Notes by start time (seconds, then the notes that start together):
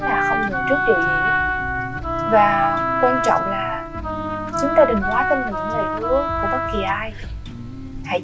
0.00 G4
0.51 F#4
2.02 E4
4.01 D#4
4.51 E4
5.00 F#4
5.50 D#4
6.01 E4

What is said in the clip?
là không lường trước điều gì á. Và quan trọng là chúng ta đừng quá tin vào những lời hứa của bất kỳ ai. Hãy